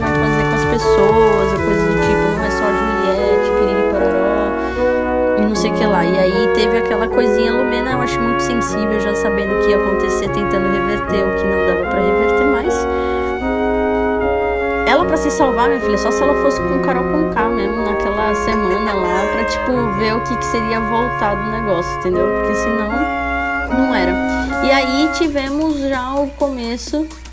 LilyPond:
<<
  \new Staff \with { instrumentName = "trumpet" } { \time 4/4 \tempo 4 = 76 d''4 cis''4 b'4 a'4 | gis'4 fis'2 cis''4~ | cis''4 b'4 cis''4 dis''4~ | dis''4 cis''4 dis''4 f''4 |
fis''2 f''4 dis''4~ | dis''2 cis''2 | c''4 cis''2. | dis''4 f''4 fis''4 f''4 | }
  \new Staff \with { instrumentName = "horn" } { \time 4/4 a'2 gis'4 fis'4~ | fis'8 e'4. dis'4 cis'4 | fis'2 f'4 ais'4 | gis'8 fis'8 f'4 ais'4 gis'4 |
fis'4 gis'2 ais'4 | gis'4 fis'4 f'8 g'8 gis'4~ | gis'1~ | gis'1 | }
  \new Staff \with { instrumentName = "trombone" } { \time 4/4 fis'4 e'4. d'8 cis'4 | b4 cis'4 b4 gis4 | ais4 b8 dis'8 cis'2 | c'4 cis'2 c'4 |
cis'4 dis'4. cis'4 c'16 ais16 | c'2 cis'8 dis'8 f'4 | dis'4 f'2. | c'4 cis'4 dis'4 cis'4 | }
  \new Staff \with { instrumentName = "tuba" } { \time 4/4 d4 a4 e4 fis4 | gis4 ais4 b4 f4 | fis4 gis4 cis4 fis4 | gis4 cis4 fis4 gis4 |
ais4 c'4 cis'4 fis4 | gis8 fis8 f4 ais4 gis4~ | gis4 cis2. | gis4 cis'4 c'4 cis'4 | }
>>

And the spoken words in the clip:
vai fazer com as pessoas, ou coisas do tipo, não é só a Juliette, piriri pororó. E não sei o que lá. E aí teve aquela coisinha, Lumena eu acho muito sensível, já sabendo o que ia acontecer, tentando reverter o que não dava pra reverter mais. Ela pra se salvar, minha filha, só se ela fosse com Carol com K mesmo naquela semana lá, pra tipo ver o que, que seria voltar do negócio, entendeu? Porque senão não era. E aí tivemos já o começo